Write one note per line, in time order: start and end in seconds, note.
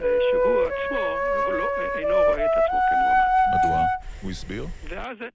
0.00 0.67 B4
0.68 2.01 C#5
2.01 2.35 D5
2.37 2.67 E5
2.67 4.02 F#5